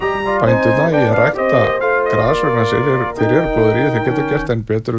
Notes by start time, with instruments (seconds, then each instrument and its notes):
0.00 tuba G3, trombone G4, horn D#5, trumpet A#5
0.25 trombone F4, horn D5
0.44 tuba C4, trombone D#4, horn C5, trumpet G#5
0.89 tuba B3, trombone D4, horn D5, trumpet G5
1.12 trumpet F5
1.33 tuba C4, trombone G4, horn C5, trumpet D#5
1.59 tuba A#3
1.80 tuba A3, trombone F4, trumpet F5
2.04 trumpet D#5
2.26 tuba A#3, horn A#4, trumpet D5
3.15 trombone D#4, tuba D#4, trumpet G5
4.05 tuba D#3, trombone C#4